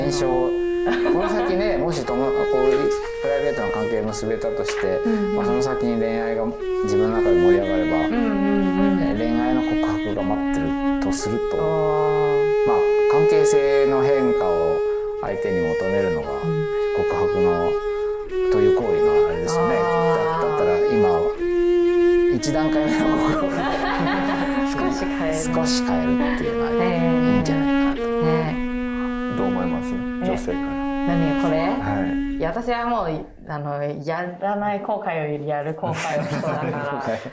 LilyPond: \new Staff \with { instrumentName = "viola" } { \time 4/4 \tempo 4 = 59 f'2 gis'4 ais'4 | gis'2~ gis'8 fis'8 f'8 dis'8 | cis'4 dis'4 cis'4 gis'4~ | gis'2. ais'4 |
gis'2 fis'8 gis'8 ais'4 | gis'4 f'4 dis'4 cis'4~ | cis'4 b4 ais8 b8 cis'8 ais8 | b2 cis'2 | }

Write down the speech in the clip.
燃焼、この先ね、もしとも、こう、プライベートの関係を結べたとして、まあその先に恋愛が自分の中で盛り上がれば、うんうんうん。恋愛の告白が待ってるとすると、おまあ関係性の変化を相手に求めるのが告白の、という行為のあれですよね。だだったら今は、一段階目の告白ー 少し変える。少し変えるっていうのはいいんじゃないかなと。ねどう思います？女性から。何がこれ？はい。いや、私はもう、あの、やらない後悔よりやる後悔の人だから、